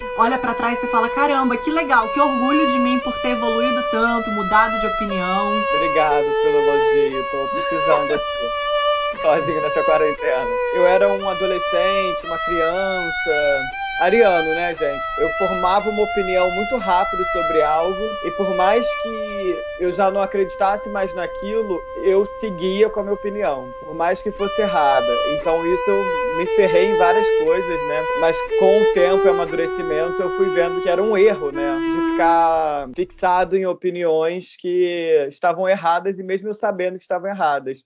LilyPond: \new Staff \with { instrumentName = "violin" } { \time 4/4 \tempo 4 = 59 b'2 cis''4 d''4 | e''4 cis''4 a'4 cis''4 | d''4 cis''4 b'4 d''4 | e''8 fis''4 g''4 e''4 f''8~ |
f''8 e''4 d''2 c''8~ | c''1 | d''4 b'4 a'4 b'4 | a'8 g'8 fis'2 e'4 | }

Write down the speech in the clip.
olha para trás e fala: caramba, que legal, que orgulho de mim por ter evoluído tanto, mudado de opinião. Obrigado pelo elogio, tô precisando aqui sozinho nessa quarentena. Eu era um adolescente, uma criança, ariano, né, gente? Eu formava uma opinião muito rápido sobre algo e por mais que eu já não acreditasse mais naquilo, eu seguia com a minha opinião, por mais que fosse errada. Então isso eu me ferrei em várias coisas, né? Mas com o tempo e amadurecimento eu fui vendo que era um erro, né? De ficar fixado em opiniões que estavam erradas e mesmo eu sabendo que estavam erradas,